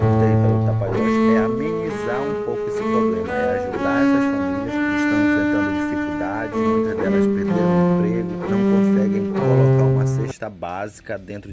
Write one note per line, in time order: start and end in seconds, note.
0.00 0.93 A2
0.95 1.88 A3
1.88 2.80 G#3
2.80 3.26 A3
3.26 3.73 B3
3.75 4.67 C#4
4.67 6.52 D4
6.52 6.99 A3
7.01 7.48 G3
7.48 8.42 F3
8.46 9.38 G3
9.38 10.31 C3